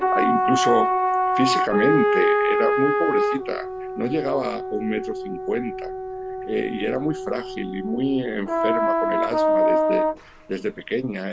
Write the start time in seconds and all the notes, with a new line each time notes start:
0.00 F#4
1.71 G#4
3.38 F#4
8.46 E4
9.31 D#4